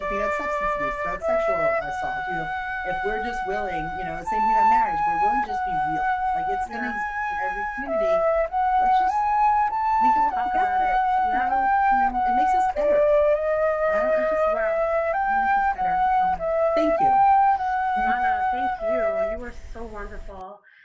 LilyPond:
\new Staff \with { instrumentName = "flute" } { \time 4/4 \tempo 4 = 99 d''2 e''4 fis''4~ | fis''2. a''4 | gis''4 fis''2 gis''4~ | gis''4 e''4 fis''4 gis''4 |
a''4 fis''2 g''4 | fis''4 d''4 dis''2 | e''4 g''4 fis''4 e''4 | g''4 fis''2 e''4 | }